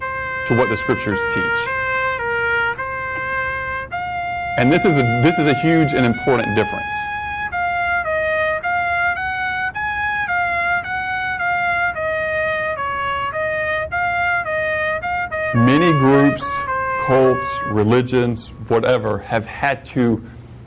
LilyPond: \new Staff \with { instrumentName = "trumpet" } { \time 4/4 \tempo 4 = 108 c''2 ais'4 c''4 | ais'4 c''2 f''4~ | f''2. fis''8 gis''8~ | gis''4. f''4 dis''4 f''8~ |
f''8 fis''4 gis''4 f''4 fis''8~ | fis''8 f''4 dis''4. cis''4 | dis''4 f''4 dis''4 f''8 dis''8 | cis''4 dis''8 cis''8 c''4 cis''4 | }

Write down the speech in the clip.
to what the scriptures teach. And this is a, this is a huge and important difference. many groups, cults, religions, whatever, have had to